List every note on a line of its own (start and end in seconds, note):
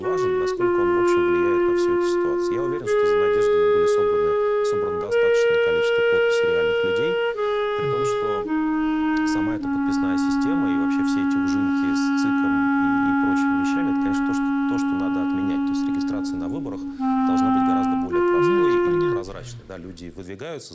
0.00 0.57 F#4
0.57 2.83 F4
2.83 5.07 G#4
5.07 7.34 A#4
7.34 8.44 G#4
8.44 9.58 D#4
9.58 16.94 C#4
16.97 18.09 C4
18.09 19.22 F4